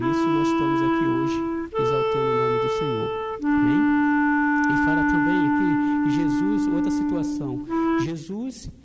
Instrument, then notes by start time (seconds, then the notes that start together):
clarinet
0.00 E4
1.72 A4
3.39 D4
7.66 E4